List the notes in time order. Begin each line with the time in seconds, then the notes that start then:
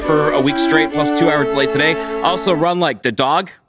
0.00 B3 D4 F#4 D5
0.46 C#4 E4 G5
0.90 D4 A4 F#5
1.31 A3 C#4 E5